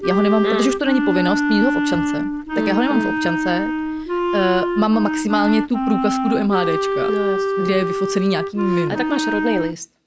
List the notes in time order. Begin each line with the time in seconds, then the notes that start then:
0.00 G4
0.81 D4
2.46 D#4
4.05 F4
4.88 D#4
5.26 D4
5.71 C4
6.49 G4
8.54 F4
8.91 D#4